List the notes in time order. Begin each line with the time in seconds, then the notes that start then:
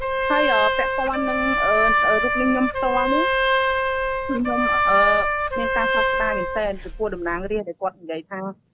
0.00 C5
1.12 D5
2.73 C5
4.44 D5
5.50 C5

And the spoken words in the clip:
ហើយពាក់ព័ន្ធនឹងរូបនេះខ្ញុំផ្ទាល់នេះគឺខ្ញុំមានការសោកស្ដាយមែនទែនចំពោះតំណាងរាស្ត្រដែលគាត់និយាយថា